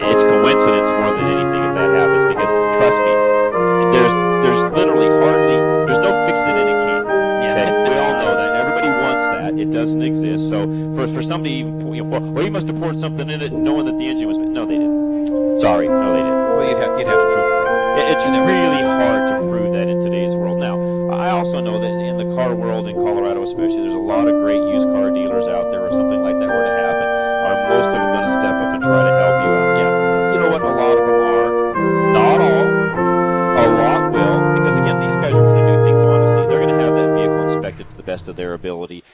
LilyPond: <<
  \new Staff \with { instrumentName = "trumpet" } { \time 4/4 \tempo 4 = 51 gis'4. ais'8 c''4 d''4 | dis''4 f''4 g''4 f''4 | g''1~ | g''2~ g''8 f''8 g''4~ |
g''8 a''2.~ a''8~ | a''2~ a''8 g''4.~ | g''8 f''4. d''4 c''8 ais'8 | a'4 ais'4 gis'4 g'4 | }
  \new Staff \with { instrumentName = "horn" } { \time 4/4 dis'4 f'8 g'8 gis'8 c''8 ais'8 gis'8 | g'4 ais'2.~ | ais'1~ | ais'4 c''2.~ |
c''1~ | c''8 d''2.~ d''8~ | d''8 c''8 a'4 f'4 g'4 | f'2 dis'8 d'8 dis'4 | }
  \new Staff \with { instrumentName = "trombone" } { \time 4/4 c'4 cis'4 dis'4 f'4 | ais4 d'4 dis'4. d'8 | dis'1~ | dis'4. e'4 f'4. |
e'8 f'2.~ f'8~ | f'2.~ f'8 e'16 d'16 | e'8 c'4. ais4 g4 | c'4 f4 ais2 | }
  \new Staff \with { instrumentName = "tuba" } { \time 4/4 gis4 cis4 gis4 f4 | dis4 ais8 gis8 g8 gis8 ais4 | dis2.~ dis8 dis'8~ | dis'8 d'4 c'8 ais8 a8 ais8 c'8~ |
c'8 f2. f'8 | e'8 d'8 c'8 ais8 c'8 ais4 g8 | c'8 c8 f4 ais4 e4 | f8 dis8 d8 c8 ais,4 dis4 | }
>>